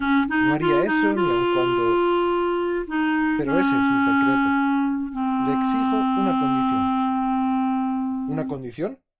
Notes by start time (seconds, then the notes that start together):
0.00 C#4
0.28 D#4
0.59 F4
0.85 D#4
1.14 F4
2.87 D#4
3.43 C#4
5.11 C4